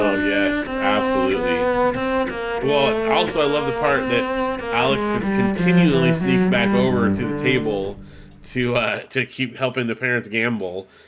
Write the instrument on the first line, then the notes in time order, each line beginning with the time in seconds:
cello
0.00 D4
0.66 C4
1.32 B3
1.94 C4
2.29 A#3
2.61 A3
3.30 A#3
3.94 C4
4.59 A#3
4.88 G#3
5.23 G3
5.58 F3
5.91 E3
6.20 F#3
6.54 G3
6.88 G2
7.17 D3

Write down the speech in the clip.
oh, yes, absolutely. Well, also I love the part that Alex just continually sneaks back over to the table to uh to keep helping the parents gamble